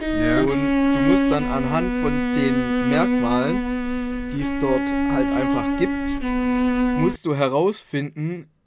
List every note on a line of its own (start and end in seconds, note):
0.00 0.46 D#4
0.48 1.38 C#4
1.38 4.38 B3
4.40 6.21 C#4
6.21 7.13 B3